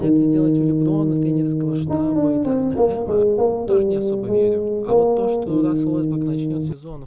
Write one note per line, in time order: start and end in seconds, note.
0.00 1.82 D#3
1.89 2.15 D#4
2.15 2.44 D4
2.44 2.74 C4
2.76 3.07 A#3
3.07 3.37 G#3
3.38 3.67 A#3
3.67 4.27 G3
4.27 4.87 G#3
4.88 5.46 A#3
5.46 6.67 D#3